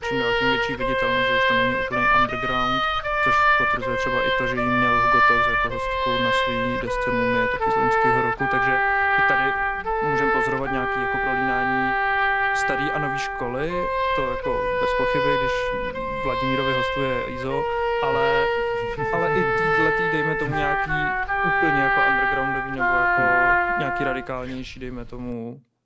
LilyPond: \new Staff \with { instrumentName = "oboe" } { \time 4/4 \tempo 4 = 79 ais'4 c''4. d''8 dis''4 | d''4 c''4 d''4. c''8~ | c''4 b'4 a'4 g'4~ | g'4 a'4 g'2~ |
g'2 c''4 b'4~ | b'4 c''2 ais'4~ | ais'4 a'2 g'8 fis'8 | g'2 f'2 | }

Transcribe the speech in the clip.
čím dál tím větší viditelnost, že už to není úplně underground, což potvrzuje třeba i to, že jí měl Hugo Tox jako hostku na svý desce Mumie taky z loňského roku, takže i tady můžeme pozorovat nějaký jako prolínání starý a nový školy, to jako bez pochyby, když Vladimírovi hostuje Izo, ale, ale i týhletý, dejme tomu nějaký úplně jako undergroundový nebo jako hmm. nějaký radikálnější, dejme tomu